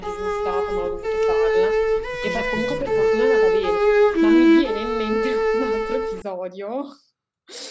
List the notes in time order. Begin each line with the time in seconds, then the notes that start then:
0.02 G#4
1.03 A4
2.04 B4
2.86 A4
3.63 G#4
4.15 E4
4.64 A4